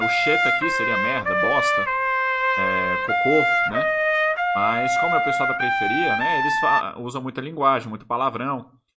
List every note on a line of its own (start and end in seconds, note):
0.00 0.61 F5
0.61 1.23 C5
1.25 1.86 D5
1.86 3.08 C5
3.08 3.70 F5
3.73 4.35 D#5
4.36 5.59 F5
5.59 6.20 G5
6.20 6.81 A5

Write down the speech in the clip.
O shit aqui seria merda, bosta, é, cocô, né? Mas como é o pessoal da periferia, né? Eles usam muita linguagem, muito palavrão.